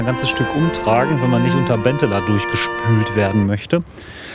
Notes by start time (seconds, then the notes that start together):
0.00 C4 E4 C5 G5
0.29 A#3
0.56 A3 F4 A5
0.87 G3 A#4
1.16 F3 C5
1.73 A#3 D5 A#5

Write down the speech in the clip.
ein ganzes Stück umtragen, wenn man nicht unter Benteler durchgespült werden möchte.